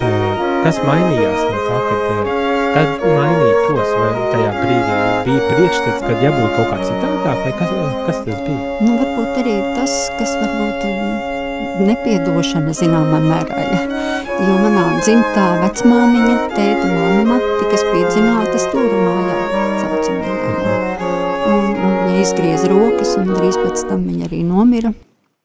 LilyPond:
<<
  \new Staff \with { instrumentName = "violin" } { \time 4/4 \tempo 4 = 80 dis''2. f''4 | cis''4 dis''4 f''4 fis''4 | f''4 dis''2 f''4~ | f''1~ |
f''4 dis''4 f''8 fis''8 gis''4~ | gis''4 fis''4 f''4 dis''4 | f''8 dis''8 cis''2 c''4 | cis''4 ais'4 gis'4 fis'4 | }
  \new Staff \with { instrumentName = "flute" } { \time 4/4 ais'4 gis'8 ais'8 c''4 cis''4 | f'8 cis''8 c''8 ais'8 gis'4 ais'4 | f'4 ais'4 gis'2~ | gis'1~ |
gis'2. cis''4 | c''4 ais'4 gis'8 ais'8 c''4~ | c''4 ais'2~ ais'8 gis'16 fis'16 | gis'4. fis'4 f'8 dis'4 | }
  \new Staff \with { instrumentName = "horn" } { \time 4/4 fis'8 f'8 dis'4 gis'2 | ais'4 gis'8 fis'8 f'8 dis'8 cis'4~ | cis'2 c'4 cis'4~ | cis'1~ |
cis'4 dis'4 cis'8 dis'8 f'4 | dis'4 cis'8 dis'8 f'8 g'8 gis'4~ | gis'8 fis'8 f'4 dis'2 | cis'2~ cis'8 b8 ais4 | }
  \new Staff \with { instrumentName = "bassoon" } { \time 4/4 dis'8 cis'8 c'8 ais8 gis4 cis'4 | ais4 gis4 cis'8 c'8 ais4 | gis4 fis4 gis4 cis4~ | cis1 |
cis'4 c'4 cis'4 cis4 | gis4 ais8 c'8 cis'4 gis4 | f4 ais8 gis8 g8 dis8 gis8 fis8 | f8 cis8 fis4 cis4 dis4 | }
>>